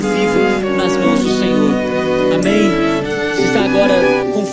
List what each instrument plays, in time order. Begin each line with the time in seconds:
0.00 cello G#3, viola B3, violin G#4 F5
0.62 cello A#3, viola C#4, violin F#4 C#5
1.22 cello B3, viola B3, violin D#5
1.81 viola F#4, violin B4
2.42 cello C#4, viola E4, violin A4 E5
3.01 viola D4, cello D4, violin F#5
3.63 cello B3, violin B4 G#5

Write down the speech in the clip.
vivo nas mãos do Senhor. Amém? Você está agora com